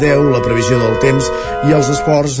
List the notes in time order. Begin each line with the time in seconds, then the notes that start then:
0.00 B3 F#4 B4 D#5
0.74 A#3
1.41 G#3 G#4 F5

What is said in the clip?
10, la previsió del temps i els esports.